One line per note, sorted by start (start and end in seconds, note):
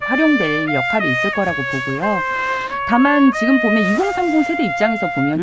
0.00 0.67 D5
0.67 0.99 F5
0.99 1.33 D#5
1.33 1.99 C#5
2.02 2.68 C5
2.69 3.32 C#5
3.32 3.98 D#5
4.03 5.33 F5